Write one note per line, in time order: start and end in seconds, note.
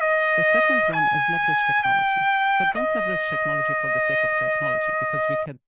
0.00 0.91 D#5
0.92 1.83 G#5
1.83 2.74 G5
2.74 5.46 D#5